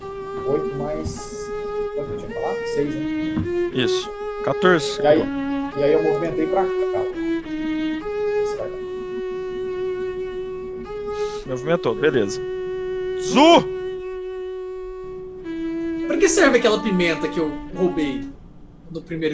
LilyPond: \new Staff \with { instrumentName = "viola" } { \time 4/4 \tempo 4 = 105 g'2 gis'2 | ais'4 dis'4 f'8 fis'8 gis'4~ | gis'4 cis'4 gis'4 fis'4~ | fis'8 e'8 dis'4 gis'4 fis'4~ |
fis'2. gis'4 | fis'1~ | fis'2. e'4~ | e'4 d'2 cis'4 | }